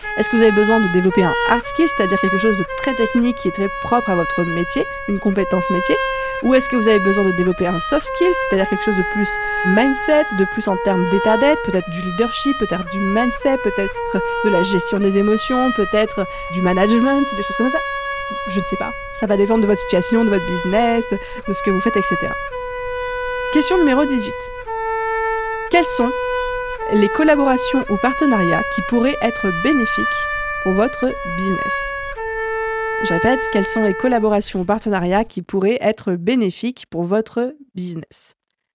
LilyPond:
\new Staff \with { instrumentName = "oboe" } { \time 4/4 \tempo 4 = 56 gis'4 ais'8 cis''4 c''8 cis''4~ | cis''4 c''4 cis''4 dis''8 c''8 | gis'2 ais'4 dis''4 | cis''8 b'8 ais'4 dis''4 cis''4~ |
cis''2 b'2 | cis''4 b'2 a'4 | b'4 a'8 b'8 cis''4 d''4~ | d''4 cis''4 a'2 | }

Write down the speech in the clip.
Est-ce que vous avez besoin de développer un hard skill, c'est-à-dire quelque chose de très technique qui est très propre à votre métier, une compétence métier? Ou est-ce que vous avez besoin de développer un soft skill, c'est-à-dire quelque chose de plus mindset, de plus en termes d'état d'être, peut-être du leadership, peut-être du mindset, peut-être de la gestion des émotions, peut-être du management, des choses comme ça? Je ne sais pas. Ça va dépendre de votre situation, de votre business, de ce que vous faites, etc. Question numéro 18. Quels sont les collaborations ou partenariats qui pourraient être bénéfiques pour votre business. Je répète, quelles sont les collaborations ou partenariats qui pourraient être bénéfiques pour votre business?